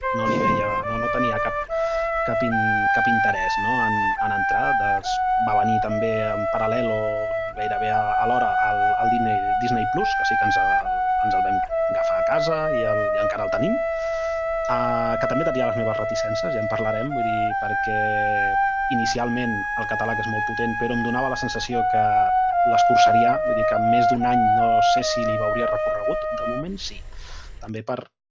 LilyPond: \new Staff \with { instrumentName = "flute" } { \time 4/4 \tempo 4 = 72 c''4 d''4 e''4 g''4 | a''4 g''4 fis''4 e''4~ | e''4 fis''2. | g''4 fis''4 e''4 dis''4 |
e''1~ | e''8 f''8 g''2 gis''4~ | gis''2 fis''4 f''4 | dis''8 f''8 fis''8 f''8 dis''2 | }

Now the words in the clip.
no li veia, no, no tenia cap, cap, in, cap interès no? en, en entrar. Des, va venir també en paral·lel o gairebé a, a l'hora el, el Disney, Disney Plus, que sí que ens el, ens el vam agafar a casa i, el, i encara el tenim, uh, que també tenia les meves reticències, ja en parlarem, vull dir, perquè inicialment el catàleg és molt potent, però em donava la sensació que l'escurçaria, vull dir que més d'un any no sé si li veuria recorregut, de moment sí, també per